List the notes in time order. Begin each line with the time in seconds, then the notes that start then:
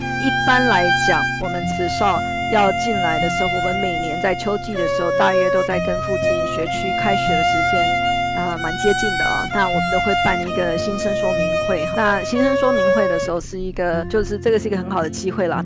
0.00 G5
1.43 F5
4.74 C#5
5.71 D#5
6.65 F5
8.55 F#5
9.50 F5
10.47 D#5
12.35 C#5